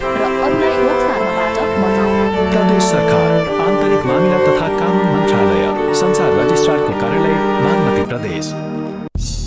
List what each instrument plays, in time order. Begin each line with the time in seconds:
0.00 cello C4, trombone E4, violin G4 C5
0.60 cello B3
1.13 cello A3, violin A4
1.74 cello G3
2.31 cello F#3, trombone A3, violin D5
2.89 cello E3
3.46 cello D3, trombone D4, violin G4
4.04 violin F#4 C5
4.59 cello G3, violin G4 A#4
5.75 cello D3, violin F#4 A4
6.91 cello G3, violin G4 A#4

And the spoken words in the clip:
र अरूलाई रोग सार्नबाट बचाउँ। प्रदेश सरकार आन्तरिक मामिला तथा कानून मन्त्रालय संसार रजिस्ट्रारको कार्यालय बागमती प्रदेश।